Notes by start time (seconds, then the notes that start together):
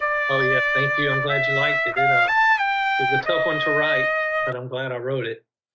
0.00 D5
1.28 E5
1.96 F5
2.27 A5
2.58 G5
3.25 D#5